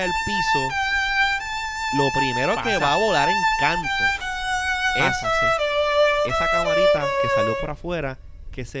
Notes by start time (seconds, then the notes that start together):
0.00 A5
0.69 G5
1.39 A5
2.64 G5
2.79 A5
3.82 G5
4.20 F#5
5.23 E5
5.58 D5
6.29 E5
6.64 D5
7.00 C#5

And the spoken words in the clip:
al piso, lo primero que va a volar en cantos es Pasa, sí. esa camarita que salió por afuera, que se